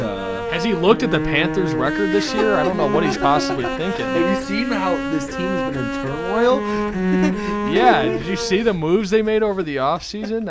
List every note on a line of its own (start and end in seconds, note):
0.00 0.86 A#3
0.89 1.85 D#3
1.85 2.26 D#4
2.26 2.69 C4
2.71 3.14 G#3
3.16 3.59 C#4
3.62 3.80 C4
3.80 3.99 A#3
3.99 4.42 C4
4.42 5.28 C#4
5.30 5.73 C4
5.74 6.07 C#4
6.07 6.50 A#3
6.50 6.93 G#3
6.93 7.33 F#3
7.33 7.76 G#3
7.77 8.21 A3
8.22 8.65 A#3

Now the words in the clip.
Uh, Has he looked at the Panthers' record this year? I don't know what he's possibly thinking. have you seen how this team has been in turmoil? Yeah, did you see the moves they made over the offseason?